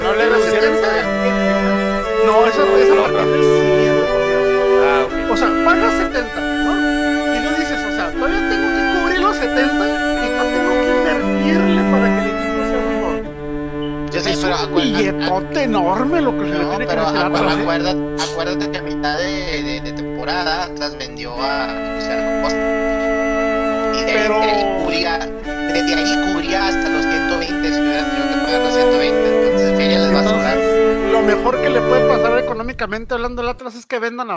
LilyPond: <<
  \new Staff \with { instrumentName = "violin" } { \time 4/4 \tempo 4 = 59 e''2. d''4~ | d''4 e''4 fis''2 | g''4 fis''2 e''4~ | e''4 fis''2.~ |
fis''1~ | fis''4 e''2.~ | e''4 fis''4 g''4 fis''4~ | fis''4 e''2 d''4 | }
  \new Staff \with { instrumentName = "violin" } { \time 4/4 cis''4 d''4 cis''4 a'4 | b'4 a'2.~ | a'2 b'2 | a'1~ |
a'1~ | a'1~ | a'1 | b'2 a'8 g'8 fis'4 | }
  \new Staff \with { instrumentName = "viola" } { \time 4/4 a'4 b'4 a'8 g'8 fis'4 | g'4 e'4 d'2 | e'4 d'2. | cis'4 d'2.~ |
d'1~ | d'4 cis'2.~ | cis'4 d'4 e'4 d'4~ | d'2 cis'4 a4 | }
  \new Staff \with { instrumentName = "cello" } { \time 4/4 a4 g4 a4 d4 | b4 cis'4 d'2 | cis'4 d'4 b4 g4 | a4 d2.~ |
d1~ | d4 a2.~ | a4 d'4 cis'4 d'8 cis'8 | b8 a8 g4 a4 d4 | }
>>